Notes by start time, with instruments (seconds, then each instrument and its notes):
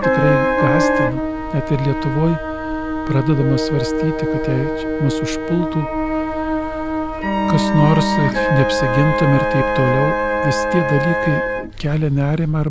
0.00 bassoon C4, viola D#4, flute C5, trumpet G#5
0.55 bassoon D4
1.11 bassoon D#4, flute A#4, trumpet G5
3.36 bassoon D#3
5.56 bassoon D#4
7.21 bassoon G3, trumpet A#5
8.33 bassoon G#3, flute C5, trumpet G#5